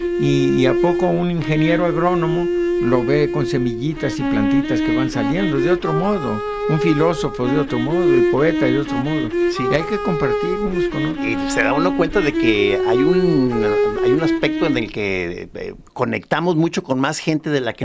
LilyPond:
\new Staff \with { instrumentName = "viola" } { \time 4/4 \tempo 4 = 129 f'2. dis'4 | f'1~ | f'8 dis'8 cis'4 dis'4 cis'8 dis'8 | f'8 g'8 gis'2. |
cis'8 dis'8 f'4 dis'4 cis'8 dis'8 | f'8 g'8 gis'2 f'8 dis'8 | cis'2 dis'8 e'8 fis'4~ | fis'4 gis'4 fis'8 e'8 dis'4 | }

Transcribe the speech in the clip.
y, y a poco un ingeniero agrónomo lo ve con semillitas y plantitas que van saliendo de otro modo, un filósofo de otro modo, el poeta de otro modo. Sí. Y hay que compartir unos con otros. Y se da uno cuenta de que hay un, hay un aspecto en el que eh, conectamos mucho con más gente de la que